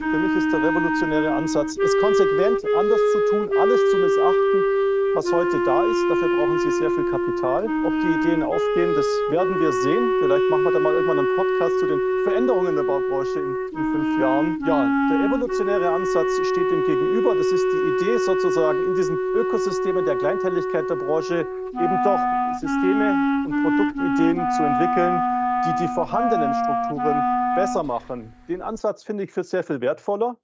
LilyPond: \new Staff \with { instrumentName = "clarinet" } { \time 4/4 \tempo 4 = 69 dis'2 g'4 gis'4 | g'2 f'2~ | f'8. dis'4 gis'4 fis'4~ fis'16~ | fis'2.~ fis'8. dis'16~ |
dis'8. cis'4 fis'2~ fis'16~ | fis'1~ | fis'4 b4 cis'4 d'8 cis'8 | b2 ais4 b4 | }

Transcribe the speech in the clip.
Für mich ist der revolutionäre Ansatz, es konsequent anders zu tun, alles zu missachten, was heute da ist. Dafür brauchen Sie sehr viel Kapital. Ob die Ideen aufgehen, das werden wir sehen. Vielleicht machen wir da mal irgendwann einen Podcast zu den Veränderungen der Baubranche in, in fünf Jahren. Ja, der evolutionäre Ansatz steht dem gegenüber. Das ist die Idee sozusagen in diesem Ökosystem der Kleinteiligkeit der Branche eben doch Systeme und Produktideen zu entwickeln, die die vorhandenen Strukturen besser machen. Den Ansatz finde ich für sehr viel wertvoller.